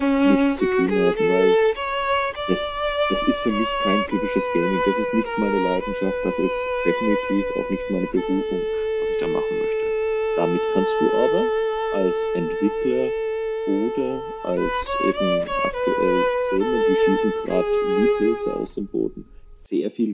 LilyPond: \new Staff \with { instrumentName = "violin" } { \time 4/4 \tempo 4 = 103 cis'4 fis'8 gis'8 a'4 cis''4 | d''2 cis''4 b'4~ | b'4 ais'4 b'2~ | b'2 a'2~ |
a'1~ | a'1~ | a'4 b'8 cis''8 d''8 cis''8 b'4~ | b'8 a'4. gis'2 | }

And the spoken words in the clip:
nichts zu tun haben, weil das, das ist für mich kein typisches Gaming. Das ist nicht meine Leidenschaft. Das ist definitiv auch nicht meine Berufung, was ich da machen möchte. Damit kannst du aber als Entwickler oder als eben aktuell Firmen, die schießen gerade wie Pilze aus dem Boden, sehr viel